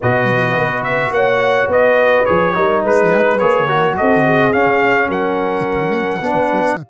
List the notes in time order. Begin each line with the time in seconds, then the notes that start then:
0.00 B2 F#4 B4 D#5
0.57 B3
0.83 E5
1.10 A#3 C#5 F#5
1.67 B3 B4 D#5
2.25 F3 G#4 C#5
2.54 G3 D#4 A#4
2.83 G#3 B4
3.38 A#3 G#4 C#5
3.66 F#4 A#4
3.96 C4 A4 D#5
4.24 G#4
4.52 C#4 F5
5.08 F#3 A#4 F#5
6.21 B3 D4 B4